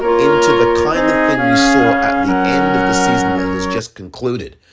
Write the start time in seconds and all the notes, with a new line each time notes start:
0.00 A#3 F4 A#4 C#5
0.92 C4 D#4 G#4 D#5
1.36 C#4 F5
1.81 C#3
2.26 F#3 A#4 F#5
3.36 C#5